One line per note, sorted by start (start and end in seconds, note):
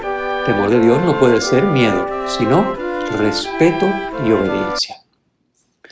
0.00 0.71 B3
0.00 0.68 G4
0.00 0.70 D5
0.00 0.69 G5
0.69 1.39 A3
0.69 1.37 A4
0.69 1.40 C5
0.69 2.06 F5
1.39 2.07 B3
1.39 2.76 G4
1.39 2.42 D5
2.08 2.76 C4
2.08 2.78 E5
2.43 2.74 C5
2.74 3.43 D4
2.74 3.43 F4
2.74 3.08 B4
2.74 3.43 F5
3.08 3.42 A4
3.42 4.11 E4
3.42 4.44 E4
3.42 4.11 G4
3.42 4.12 G5
4.12 4.45 A3
4.12 4.46 C5
4.12 4.79 F5
4.44 4.79 B3
4.44 4.78 D4
4.44 4.79 D5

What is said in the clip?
Temor de Dios no puede ser miedo, sino respeto y obediencia.